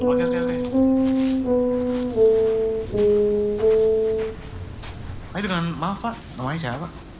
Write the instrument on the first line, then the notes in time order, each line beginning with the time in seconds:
tuba
0.00 B3
0.72 C4
1.44 B3
2.14 A3
2.92 G#3
3.59 A3